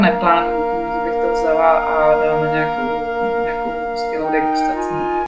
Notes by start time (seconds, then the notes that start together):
0.00 A#3 D4 A#4 F5
4.20 D#4 G5
4.72 F4 G#5